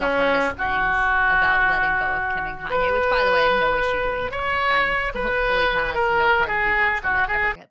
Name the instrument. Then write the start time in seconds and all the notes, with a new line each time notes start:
oboe
0.00 C#4
0.57 F#4
2.70 B4
4.31 C#5
5.14 B4
5.94 A#4
6.47 G#4
7.03 F#4
7.27 G#4